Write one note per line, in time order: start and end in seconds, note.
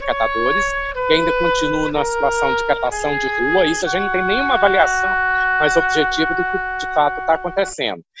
0.00 0.95 C#5
0.95 1.92 B4
1.94 2.90 A#4
2.90 3.84 G#4
3.84 7.71 F#4